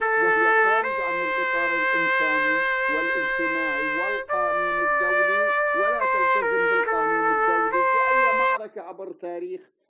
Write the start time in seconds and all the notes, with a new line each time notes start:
0.00 A4
0.83 C5
4.29 D5
6.00 C5
6.42 A#4
6.86 A4
7.71 C5